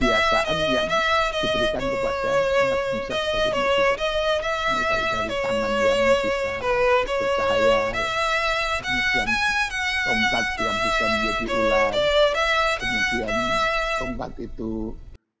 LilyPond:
\new Staff \with { instrumentName = "violin" } { \time 4/4 \tempo 4 = 136 e''4 dis''4 e''4 dis''4 | cis''2. dis''4 | cis''4 dis''4 e''2 | cis''2. b'4 |
cis''2 e''2 | fis''4 gis''4 fis''2 | e''2 cis''4 d''4 | e''4 fis''4 e''2 | }